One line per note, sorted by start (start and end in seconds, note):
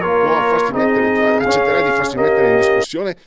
0.00 0.73 A#3
0.00 0.72 F4
0.00 0.71 A#4
0.00 0.71 C#5
0.71 1.44 C4
0.71 1.43 D#4
0.71 2.12 G#4
0.71 1.39 D#5
1.39 2.10 F5
1.45 2.84 C#4
1.45 2.16 C#4
2.14 2.84 A#3
2.14 2.84 G4
2.14 2.84 D#5